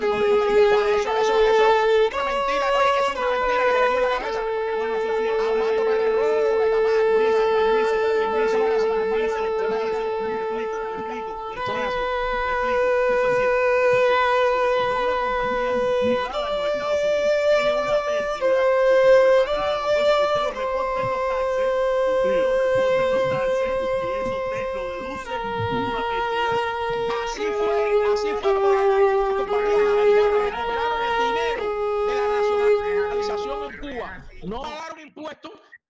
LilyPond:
\new Staff \with { instrumentName = "violin" } { \time 4/4 \tempo 4 = 57 gis'4 a'4 cis''4 b'4 | a'1~ | a'2. b'4~ | b'2.~ b'8 d''8~ |
d''4. c''4 d''4 c''8~ | c''1 | ais'2 gis'4 g'4 | gis'4 ais'4 gis'2 | }